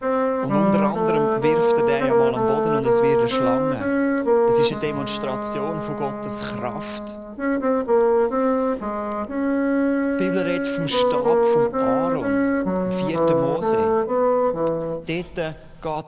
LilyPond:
\new Staff \with { instrumentName = "bassoon" } { \time 4/4 \tempo 4 = 128 c'4 g4 a4 ais4~ | ais16 c'16 ais8 a4 ais4 c'4 | cis'4 ais4 gis2~ | gis2.~ gis8. cis'16~ |
cis'16 c'8 ais4 c'4 gis4 cis'16~ | cis'2.~ cis'16 b8. | ais4 c'4 cis'4 fis4 | e4 a4 b4 e4 | }